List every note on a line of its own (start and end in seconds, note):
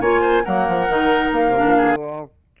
0.00 0.44 A#3
0.00 0.44 F4
0.00 0.20 C#5
0.00 0.44 G#5
0.20 0.42 C5
0.44 0.68 F#3
0.44 0.88 A#3
0.44 1.76 A#4
0.44 1.31 F#5
0.68 0.89 F3
0.88 1.31 D#3
0.88 1.54 D#4
1.31 1.96 A#3
1.31 1.96 F5
1.54 1.96 D4
1.77 1.96 G#4